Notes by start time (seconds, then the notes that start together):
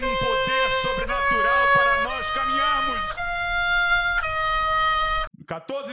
0.01 C5
1.08 C#5
2.08 D#5
3.16 F5
4.22 D#5